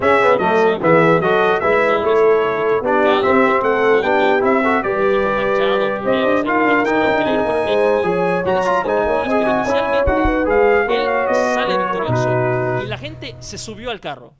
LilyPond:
<<
  \new Staff \with { instrumentName = "trumpet" } { \time 4/4 \tempo 4 = 149 e''4 dis''4 e''4 dis''4 | e''4 cis''2 d''4 | e''4 fis''4 g''4 e''4 | d''2. dis''4 |
f''4 g''4 gis''2~ | gis''4 ais''4 gis''2~ | gis''4 fis''4 f''4 fis''8 f''8 | dis''4 cis''4 b'2 | }
  \new Staff \with { instrumentName = "horn" } { \time 4/4 gis'4 a'4 gis'4 a'4 | b'4 a'2 g'4~ | g'4 a'4 g'4. a'8 | b'2. c''4 |
ais'2 gis'8 ais'8 c''4 | cis''2 c''8 cis''8 dis''4 | cis''4. b'4. cis''4~ | cis''8 b'4 ais'8 fis'2 | }
  \new Staff \with { instrumentName = "trombone" } { \time 4/4 cis'8 b8 a4 b4 fis'4 | e'2. d'4 | c'2 d'4 e'8 fis'8 | g'1 |
f'4 dis'2. | gis'4 fis'8 f'8 dis'4 gis'8 fis'8 | e'4 fis'4 gis'4 fis'4~ | fis'4.~ fis'16 e'16 dis'2 | }
  \new Staff \with { instrumentName = "tuba" } { \time 4/4 cis'4 fis4 e4 fis4 | gis4 a2 b4 | c'4 a4 b4 c'4 | g2. c'8 d'8 |
dis'8 d'8 dis'8 cis'16 d'16 c'8 ais8 gis4 | f4 fis4 gis8 ais8 c'4 | cis'4 dis'4 gis4 ais4 | b4 fis4 b,2 | }
>>